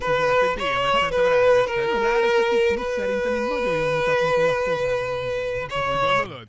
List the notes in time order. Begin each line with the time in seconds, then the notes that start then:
0.01 B4
0.58 C#5
1.11 B4
1.66 A#4
2.76 B4
5.70 C#5